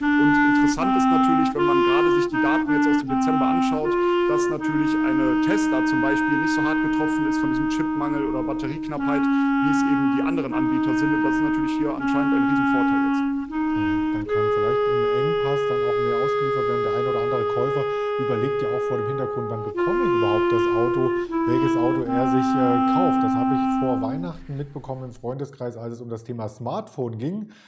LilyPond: \new Staff \with { instrumentName = "clarinet" } { \time 4/4 \tempo 4 = 79 d'4 c'4 f'4 dis'8 d'8 | c'4 f'4 dis'2~ | dis'2.~ dis'8. cis'16~ | cis'4.~ cis'16 dis'2 cis'16~ |
cis'4.~ cis'16 dis'4 gis'4~ gis'16~ | gis'1~ | gis'2 f'2 | e'4 c'2. | }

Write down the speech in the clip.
Und interessant ist natürlich, wenn man gerade sich die Daten jetzt aus dem Dezember anschaut, dass natürlich eine Tesla zum Beispiel nicht so hart getroffen ist von diesem Chipmangel oder Batterieknappheit, wie es eben die anderen Anbieter sind. Und das ist natürlich hier anscheinend ein Riesenvorteil jetzt. Hm, dann kann vielleicht im Engpass dann auch mehr ausgeliefert werden. Der ein oder andere Käufer überlegt ja auch vor dem Hintergrund, wann bekomme ich überhaupt das Auto, welches Auto er sich äh, kauft. Das habe ich vor Weihnachten mitbekommen im Freundeskreis, als es um das Thema Smartphone ging.